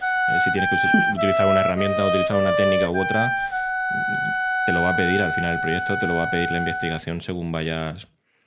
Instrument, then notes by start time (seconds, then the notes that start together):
clarinet
0.00 F#5
0.56 G5
1.15 E5
1.74 D#5
2.30 D5
2.93 G5
3.50 F#5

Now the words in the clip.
Eh, si tienes que utilizar una herramienta, utilizar una técnica u otra, te lo va a pedir al final el proyecto, te lo va a pedir la investigación según vayas,